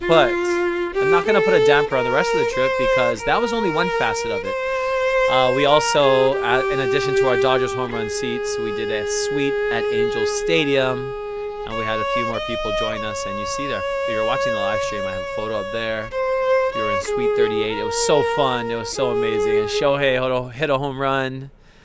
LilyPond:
\new Staff \with { instrumentName = "violin" } { \time 4/4 \tempo 4 = 95 f'4. g'8 a'4 ais'4 | c''4 ais'2 c''4~ | c''4 ais'8 gis'8 g'2~ | g'8 gis'2.~ gis'8~ |
gis'2~ gis'8 cis''4 dis''8~ | dis''8 cis''2.~ cis''8~ | cis''4. c''4 cis''8 gis'4 | ais'2 gis'2 | }